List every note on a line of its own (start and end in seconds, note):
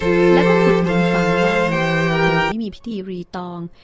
0.00 1.65 F3
0.00 0.43 F4
0.00 0.83 A4
0.00 0.85 C5
0.43 0.85 G4
0.84 1.70 A4
0.84 2.10 C5
0.84 1.70 F5
1.65 2.50 E3
1.65 2.52 G5
1.71 2.52 G4
2.11 2.52 A#4